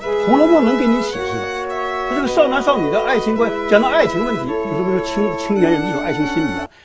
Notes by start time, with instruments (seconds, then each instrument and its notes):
0.00 tuba G#3, saxophone G#4, flute B4, violin E5
1.09 tuba A#3, saxophone F#4, flute C#5, violin F#5
1.69 violin E5
2.24 tuba B3, flute B4, violin D#5
2.79 tuba A3
3.34 tuba G#3, saxophone E4, violin E5
4.45 tuba A3, flute A4, violin C#5
5.53 tuba D4, saxophone D4, violin F#5
6.13 saxophone C#4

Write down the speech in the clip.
《红楼梦》能给你启示的。说这个少男少女的爱情观，讲到爱情问题，就说明说青青年人这种爱情心理啊。